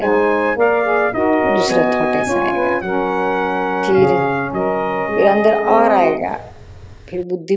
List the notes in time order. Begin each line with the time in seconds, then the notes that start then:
0.00 G#3 D#4 C5 G#5
0.56 A#3 A#4 D5 F5
0.83 G#4
1.12 D#4 F#4 A#4 D#5
1.43 C#4
1.67 B3 D#5 G#5
2.25 C#4 F4 C#5
2.53 B4
2.81 F#3 C#4 A#4 F#5
3.93 C#3 G#4 F5
4.52 F#3 A#4 D#5
5.07 G#3 G#4
5.64 C4
5.95 F#4